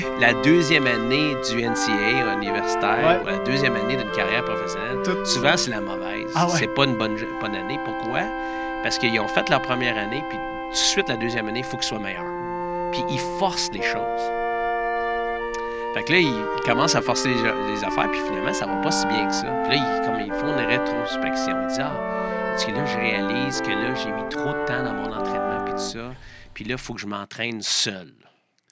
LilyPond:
<<
  \new Staff \with { instrumentName = "flute" } { \time 4/4 \tempo 4 = 74 e''2 g''4 f''4 | e''4 d''2 c''4~ | c''4 g''2.~ | g''2. a''4~ |
a''4 f''2 ais''4~ | ais''4 a''2 g''4 | f''4 d''4 e''4 d''8 c''8 | b'4 a'2 g'4 | }
  \new Staff \with { instrumentName = "oboe" } { \time 4/4 c''2 g'4 a'8 b'8 | c''2 b'4 c''4~ | c''1~ | c''1~ |
c''4 d''2. | ais'4 dis''4 d''8 c''8 ais'4 | a'4 g'2 a'4~ | a'8 g'4. fis'4 d'4 | }
  \new Staff \with { instrumentName = "clarinet" } { \time 4/4 g'2 d'8 e'8 f'4 | g'4 a'4 g'8 f'8 e'4~ | e'1~ | e'2. f'4~ |
f'1 | g'2 fis'4 d'4 | c'4 d'4 c'4 a4 | b8 d'8 e'8 a8 d'8 c'8 b4 | }
  \new Staff \with { instrumentName = "bassoon" } { \time 4/4 c4 c'4 b4 a4 | g4 f4 g4 c'4~ | c'1~ | c'2. f4~ |
f4 ais2. | dis'8 d'8 c'4 d'4 g4 | a4 b4 c'4 fis4 | g4 c4 d4 g,4 | }
>>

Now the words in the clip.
La deuxième année du NCA universitaire Ouais. ou la deuxième année d'une carrière professionnelle, Tout- souvent, c'est la mauvaise. Ah ouais. C'est pas une bonne, bonne année. Pourquoi? Parce qu'ils ont fait leur première année, puis tout de suite, la deuxième année, il faut qu'ils soient meilleurs. Mm. Puis ils forcent les choses. Fait que là, ils, ils commencent à forcer les, les affaires, puis finalement, ça va pas si bien que ça. Puis là, ils, comme ils font une rétrospection. Ils disent Ah, et puis là, je réalise que là, j'ai mis trop de temps dans mon entraînement, puis tout ça. Puis là, il faut que je m'entraîne seul.